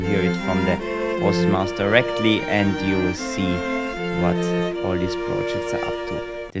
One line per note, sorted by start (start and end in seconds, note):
0.00 0.39 F3
0.00 0.79 C4
0.00 0.38 A4
0.00 0.79 F5
0.39 0.78 G3
0.39 0.81 A#4
0.78 1.17 A3
0.78 2.36 F4
0.78 1.58 C5
0.78 1.20 C5
1.17 1.56 F3
1.17 1.58 A4
1.56 2.35 A#3
1.56 3.16 A#4
1.56 2.37 D5
2.36 3.18 D#3
2.36 2.75 D#4
2.36 3.16 G5
2.75 3.15 D4
3.16 3.96 A3
3.16 3.92 C4
3.16 3.95 C5
3.16 4.34 F5
3.92 4.71 F3
3.92 6.48 F4
3.92 4.72 A4
4.34 4.73 D#5
4.71 6.49 A#3
4.71 6.49 A#4
4.71 6.50 D5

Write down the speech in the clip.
hear it from the horse's mouth directly, and you see what all these projects are up to. The